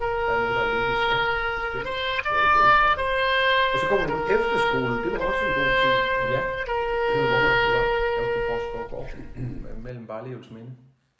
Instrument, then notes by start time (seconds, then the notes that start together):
oboe
0.00 A#4
1.84 C5
2.24 D5
2.97 C5
4.08 A#4
5.19 C5
6.67 A#4